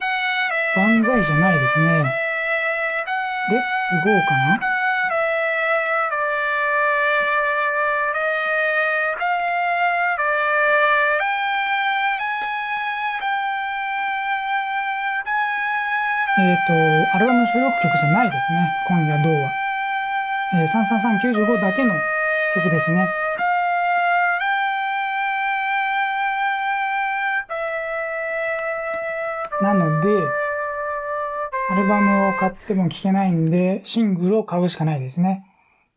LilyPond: \new Staff \with { instrumentName = "trumpet" } { \time 4/4 \tempo 4 = 59 fis''8 e''8 d''4 e''4 fis''4 | g''8 fis''8 e''4 d''2 | dis''4 f''4 d''4 g''4 | gis''4 g''2 gis''4 |
g''4 f''4 g''2~ | g''4 dis''2 f''4 | g''2. e''4~ | e''4 d''2 c''4 | }